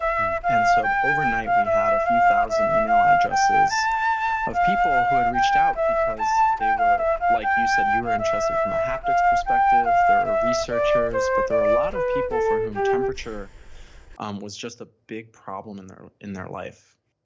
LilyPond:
\new Staff \with { instrumentName = "flute" } { \time 4/4 \tempo 4 = 146 e''4 f''4 g''4. f''8 | e''4 f''4 e''4 f''4 | g''4 a''2 f''4~ | f''4 g''4 e''4 a''4 |
g''8 f''8 e''8 f''8 g''4. f''8 | e''2 f''4 g''4 | f''4 e''4 d''4 c''4 | d''4 b'4 a'4 g'4 | }